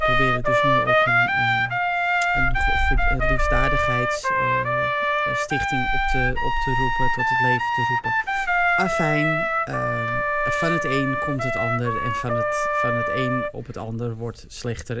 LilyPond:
\new Staff \with { instrumentName = "trumpet" } { \time 4/4 \tempo 4 = 142 dis''4 d''4 dis''8 f''8 g''4 | f''2 g''4 f''8 dis''8 | d''2 c''4 d''4~ | d''4 g''2 ais''4~ |
ais''4 a''4 ais''4 a''8 g''8 | f''4 e''2 d''4~ | d''2. e''4 | cis''4 d''2. | }